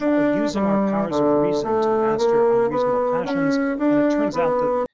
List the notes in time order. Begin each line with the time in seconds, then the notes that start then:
0.00 D4
0.54 G3
1.09 D3
1.63 A3
2.17 A#3
2.70 B3
3.23 C#4
3.77 D4
4.32 B3